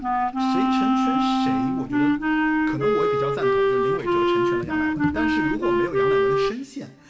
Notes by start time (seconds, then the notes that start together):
0.00 B3
0.32 C4
1.88 D4
2.18 D#4
2.77 G#4
3.39 G4
4.03 F4
4.65 D#4
4.95 D4
5.12 D#4
5.59 F4
5.91 G4